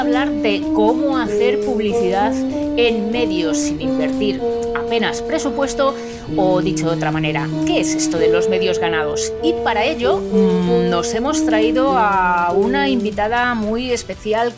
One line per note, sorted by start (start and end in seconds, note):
0.00 0.61 D4
0.61 1.23 D#4
1.26 1.88 G#3
1.90 2.20 A#3
2.20 2.51 C4
2.51 2.82 D4
2.82 3.13 A#3
3.14 3.43 D#4
3.43 3.75 D4
3.81 4.39 C4
4.39 6.26 A#3
6.27 7.51 D#3
7.51 8.14 D#4
8.16 9.39 A3
9.39 10.02 A#3
10.03 10.30 G3
10.30 10.62 A3
10.66 11.27 A#3
11.27 11.87 D#4
11.87 12.49 F#3
12.49 13.12 G3